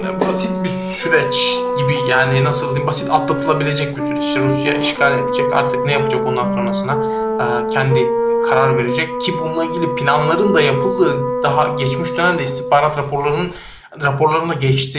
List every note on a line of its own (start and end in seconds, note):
0.00 0.98 F#3
0.99 2.95 B3
2.95 3.93 C#4
3.96 4.94 D4
4.95 5.88 B3
5.88 6.37 A3
6.41 6.87 G3
6.87 7.85 A3
7.88 8.83 A#3
8.83 12.77 B3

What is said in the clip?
basit bir süreç gibi yani nasıl diyeyim basit atlatılabilecek bir süreç. İşte Rusya işgal edecek artık ne yapacak ondan sonrasına e, kendi karar verecek ki bununla ilgili planların da yapıldığı daha geçmiş dönemde istihbarat raporlarının raporlarında geçti.